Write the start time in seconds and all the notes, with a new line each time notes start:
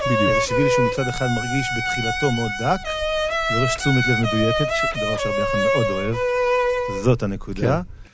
0.00 C#5
0.48 B4
0.97 F#5
2.84 D#5
3.30 E5
3.79 F#5
4.23 D#5
4.70 E5
4.94 D#5
5.18 C#5
6.12 B4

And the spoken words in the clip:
בדיוק. איזה שביל שהוא מצד אחד מרגיש בתחילתו מאוד דק, דורש תשומת לב מדויקת, דבר שרבי נחמן מאוד אוהב. זאת הנקודה.